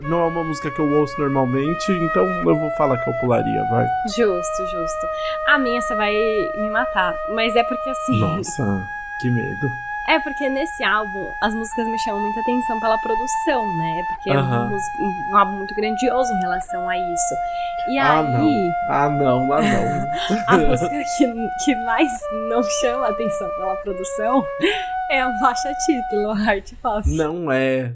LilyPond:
\new Staff \with { instrumentName = "flute" } { \time 4/4 \tempo 4 = 73 cis''2 dis''4 e''4 | fis''4 dis''2.~ | dis''2~ dis''16 gis''4.~ gis''16~ | gis''2~ gis''16 a''4.~ a''16~ |
a''4~ a''16 gis''2 fis''8.~ | fis''16 f''2.~ f''8.~ | f''2 fis''4 d''4~ | d''4 cis''4 fis''2 | }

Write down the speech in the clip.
não é uma música que eu ouço normalmente, então eu vou falar que eu pularia, vai. Justo, justo. A minha você vai me matar, mas é porque assim. Nossa, que medo. É, porque nesse álbum as músicas me chamam muita atenção pela produção, né? Porque é um, um, álbum muito grandioso em relação a isso. E ah, aí. Não. Ah, não, ah, não. a música que, que mais não chama atenção pela produção é a faixa título, Heart Pop. Não é.